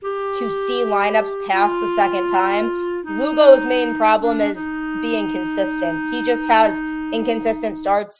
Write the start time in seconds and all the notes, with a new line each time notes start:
0.01 G4
1.52 F4
3.03 D#4
4.19 D4
4.53 D#4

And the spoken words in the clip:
to see lineups past the second time, Lugo's main problem is being consistent. He just has inconsistent starts.